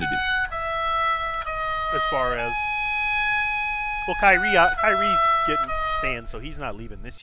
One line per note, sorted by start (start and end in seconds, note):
0.00 0.47 F#5
0.50 1.45 E5
1.45 2.37 D#5
2.37 4.26 G#5
4.31 4.77 F#5
4.77 5.67 E5
5.67 6.14 D#5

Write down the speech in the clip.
to do? As far as well, Kyrie, uh, Kyrie's getting stand, so he's not leaving this